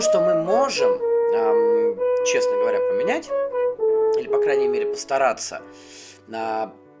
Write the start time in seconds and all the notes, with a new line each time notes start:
0.00 D#5
0.45 C#5
0.76 B4
0.99 A#4
1.97 B4
3.27 C#5
3.51 B4
3.78 A4
4.26 G#4